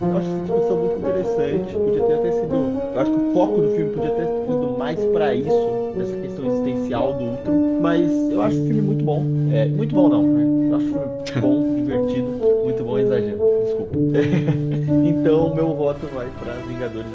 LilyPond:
\new Staff \with { instrumentName = "tuba" } { \time 4/4 \tempo 4 = 121 f4 ais4 cis'8 ais8 fis8 gis8 | ais4 c'8 cis'8 dis'4 gis4 | ais4 b4 gis4 ais4 | fis4 b4 cis'4 d'4~ |
d'4 d2. | d'2 cis'4 d'4 | b4 a4 gis4 a4 | d2 d'4 cis'4 | }